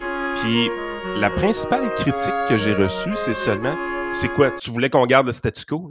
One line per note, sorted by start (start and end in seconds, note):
0.00 0.52 C#4
0.00 1.00 F4
0.00 0.50 G#4
0.00 1.54 C#5
0.50 0.75 A#3
0.50 1.78 A#4
0.75 1.01 G#3
1.00 1.28 F#3
1.00 2.03 F#4
1.29 1.53 F3
1.53 2.05 D#3
1.53 2.06 D#5
1.82 2.06 C5
2.06 2.57 C#3
2.06 2.56 G#4
2.06 2.80 C#5
2.06 2.57 F5
2.56 3.07 F#3
2.56 3.07 A#4
2.56 3.32 D#5
2.80 3.06 A#4
3.07 3.58 G#3
3.07 3.34 G#4
3.07 3.60 C5
3.32 3.60 F#4
3.32 4.60 C#5
3.58 4.60 C#3
3.58 4.60 F4
3.58 4.60 G#4